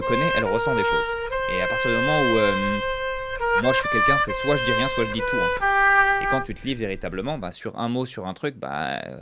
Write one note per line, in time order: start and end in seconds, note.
0.00 0.44 C5
0.44 1.30 A#4
1.30 3.40 C5
3.40 3.62 A#4
3.63 3.83 C5
3.83 4.27 D5
4.27 5.16 C5
5.18 5.60 B4
5.60 6.48 G4